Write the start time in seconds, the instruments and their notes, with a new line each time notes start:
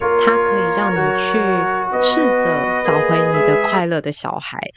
0.00 tuba A#3, trombone F4, horn A#4, trumpet C#5
0.94 tuba F#3, trombone F#4
1.91 tuba B3, horn B4, trumpet D#5
2.84 tuba A#3, trombone G#4
3.32 tuba G#3, trumpet E5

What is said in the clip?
它可以让你去试着找回你的快乐的小孩，